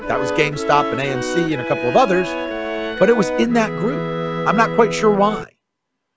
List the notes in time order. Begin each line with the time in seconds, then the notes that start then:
0.00 D4 G#4 B4
0.06 B3
0.50 C#4 E4 A4 E5
1.01 B3 D#4 F#4 F#5
1.49 E4 B4 G#5
1.79 D#4
2.00 C#4 C#5
2.24 B3
2.48 A3 F#5
2.95 B3 B4
3.01 D#4
3.46 E3 B3 G#4 E5
5.18 A4 F#5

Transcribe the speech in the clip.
That was GameStop and AMC and a couple of others, but it was in that group. I'm not quite sure why.